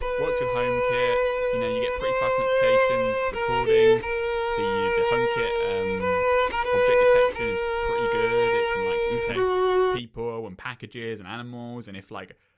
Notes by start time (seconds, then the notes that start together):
0.01 B4
1.99 C5
3.33 A#4
3.65 A4
4.02 A#4
5.99 B4
6.51 A#4
6.64 B4
7.34 A#4
9.35 F#4